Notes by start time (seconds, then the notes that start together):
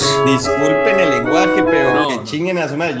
0.00 C#3 E4 G#4 C#5
0.43 C#4 G#4 C#5 E5
1.22 D#4 F#4 B4 F#5
1.64 E4 G#5
1.85 D#4 F#4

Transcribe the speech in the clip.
disculpen el lenguaje, pero No, que chinguen a su madre.